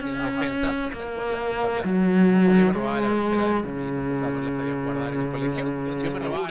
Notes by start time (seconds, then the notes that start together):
0.00 C#4
0.92 A#3
1.83 F#3
2.73 G#3
3.63 C#3